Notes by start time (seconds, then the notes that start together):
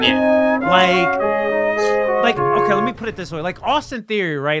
0.00 C4 D#4 D#5 G#5
0.57 C#4 F4 C#5 F5
0.91 F#4
1.18 G#3 G#4 D#5
1.49 D#4
1.76 G#4 C5
2.07 F#4
2.33 C#3 F4 G#4 C#5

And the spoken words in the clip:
Yeah. Like like okay, let me put it this way. Like Austin Theory, right?